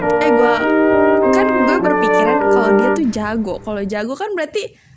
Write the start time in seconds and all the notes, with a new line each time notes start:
0.00 A#3 D4 A#4
0.59 D#4 G4
0.91 D4
1.22 C4 C5
1.50 F#4
1.66 G4
1.79 F#3 D4 A4 D5
2.26 C5
2.39 G3 G4 A#4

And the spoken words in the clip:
eh gue kan gue berpikiran kalau dia tuh jago. Kalau jago kan berarti